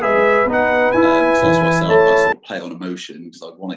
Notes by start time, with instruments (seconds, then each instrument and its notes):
0.00 tuba G#3, trombone G#4, horn B4, trumpet E5
0.45 tuba B3, trombone D#4
0.52 trumpet F#5
0.91 tuba E4, trombone E4, trumpet G#5
1.42 tuba E3
1.85 tuba A3, horn C#5, trumpet A5